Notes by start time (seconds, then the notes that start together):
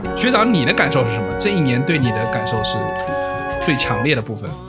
0.00 F#3 C#4 A#4 F#5
2.03 F#4 C#5 A5
3.06 C#4 G#5
3.58 F4
3.80 B4